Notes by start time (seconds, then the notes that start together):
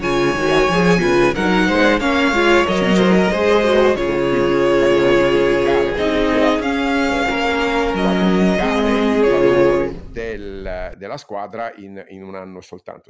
0.00 C#3 F4 C#5 G#5
0.34 D#3 F#4
0.69 F3 G#4
1.00 C#3 F4 B4
1.34 F#3 D#4 A#4 F#5
1.67 G#3 C5
1.99 A#3 C#4 C#5 F5
2.31 G#3 F4
2.66 F#3 A#4 D#5
2.97 C5
3.17 A#4
3.31 G#3 G#4 C5
3.63 F#4
3.95 C#3 F4 G#4 C#5
5.97 C4 D#4 D#5
6.59 C#4 F5
7.28 A#3 A#4
7.93 F#3 D#5
8.58 G#3 C4 G#4
9.22 C#3 F4 C#5